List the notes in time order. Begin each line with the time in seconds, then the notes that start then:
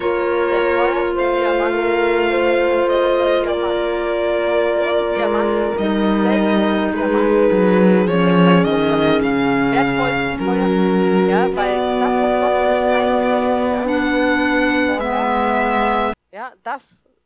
0.00 A#3 F4 A#4 C#5
1.15 A3 C5 F5
1.73 A#4
2.30 C5
2.88 D#5
3.41 A#3 A#4 D5
5.16 G#3
5.77 G3 D#4 D#5
6.92 G#3 G#4 B4
7.51 F#3
8.06 F3 C#4 C#5
8.63 D#3 D#5
9.21 C#3 F5
10.38 F#3 F#4 A#4
11.52 B3 D5
13.84 D4 B4 F#5
14.97 G#3 B3 E5